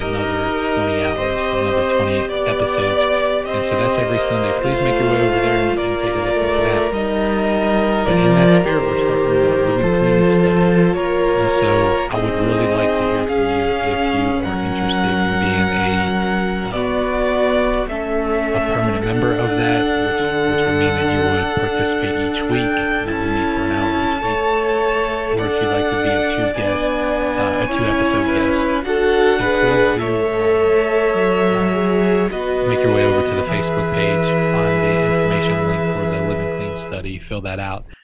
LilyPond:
<<
  \new Staff \with { instrumentName = "violin" } { \time 4/4 \tempo 4 = 52 dis''2 d''4 dis''4 | f''4 d''4 dis''4 d''8 c''8~ | c''4. cis''4 dis''4 f''8~ | f''8 fis''2 d''4 e''8~ |
e''8 fis''2. g''8 | a''2 fis''4 gis''4~ | gis''4 fis''4 e''2 | dis''4 e''2. | }
  \new Staff \with { instrumentName = "violin" } { \time 4/4 ais'4 c''4 d''4 c''4~ | c''4 ais'2.~ | ais'8 a'4 ais'4 gis'4.~ | gis'8 ais'2 fis'4 a'8~ |
a'1~ | a'4 cis''4 d''2 | cis''8 b'8 a'8 b'8 cis''2 | b'1 | }
  \new Staff \with { instrumentName = "viola" } { \time 4/4 g'1 | f'2 dis'4 f'8 g'8~ | g'8 f'2 dis'4 cis'8~ | cis'2~ cis'8 b4 cis'8~ |
cis'8 d'2.~ d'8 | e'4 a'2 d'4 | e'4 fis'8 gis'8 a'4. gis'8 | fis'4 gis'2. | }
  \new Staff \with { instrumentName = "cello" } { \time 4/4 dis'4 c'4 b4 c'8 ais8 | a4 ais8 a8 g4 f8 dis8~ | dis8 f4 ais4 c'4 cis'8~ | cis'8 fis2 b4 a8~ |
a8 d'4 d4 d'4. | cis'4 a4 d'4 b4 | cis'4 d'4 a4 fis4 | b4 e2. | }
>>